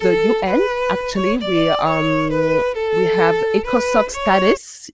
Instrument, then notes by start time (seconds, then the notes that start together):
violin
0.00 A4
0.45 B4
1.15 C#5
1.40 D5
1.85 C#5
2.29 B4
2.74 A4
3.63 B4
4.13 C#5